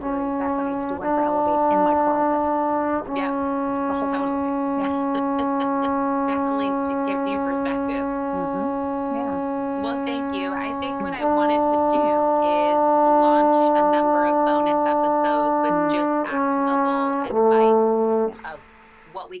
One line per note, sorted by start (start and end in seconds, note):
0.00 1.01 C#4
1.01 3.04 D4
3.06 11.18 C#4
11.18 16.27 D4
16.27 17.29 C#4
17.30 18.32 A3